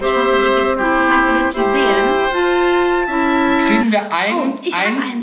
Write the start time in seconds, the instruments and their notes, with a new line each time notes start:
0.00 bassoon C4, clarinet G4, oboe C5, flute E5
0.75 clarinet E4, oboe G4, flute C5
1.52 bassoon E4, clarinet G4, oboe C5, flute G5
2.30 bassoon F4, clarinet F4, flute A5
3.06 bassoon C#4, clarinet E4, oboe E5